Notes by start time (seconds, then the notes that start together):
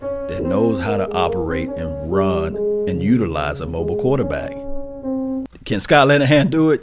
0.01 C#4
0.43 C4
0.85 A#3
1.06 G#3
1.25 A#3
1.47 C4
1.66 C#4
2.10 G3
2.53 G#3
2.94 C#3
3.77 G#3
4.20 C#4
5.03 C4